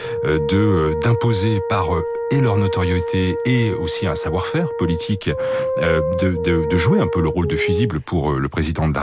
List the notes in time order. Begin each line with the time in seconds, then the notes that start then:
0.00 A#4
5.28 C5
6.33 A#4
7.39 G#4